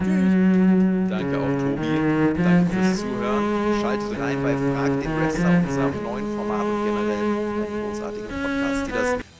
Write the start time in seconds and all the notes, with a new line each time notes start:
0.00 F#3
1.19 C#3
1.76 D#3
2.37 F3
2.72 F#3
2.95 G#3
4.16 C#3
5.04 D#3
5.37 F3
5.64 C#3
5.92 G#3
8.29 C#4
8.89 B3